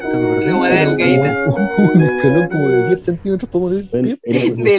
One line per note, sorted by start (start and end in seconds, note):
0.00 0.53 D#4
0.00 0.48 F#4
0.00 0.51 A#4
0.00 1.00 F#5
0.48 1.02 C4
0.48 0.98 D#4
0.48 1.53 G#4
0.99 1.74 C#4
0.99 1.52 C#4
0.99 1.51 F5
1.53 1.77 A#3
1.53 1.99 A#4
1.53 1.98 F#5
1.76 2.00 D#4
1.76 2.26 F#4
1.98 2.25 B3
1.98 2.49 B4
1.98 2.48 G#5
2.27 2.49 C#4
2.27 2.52 F4
2.49 2.99 F#3
2.49 3.02 F#4
2.49 3.02 A#4
2.49 3.00 F#5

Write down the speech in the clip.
¿Te acordás? Era un, un- un escalón como de 10 centímetros para poner Weón, era como- De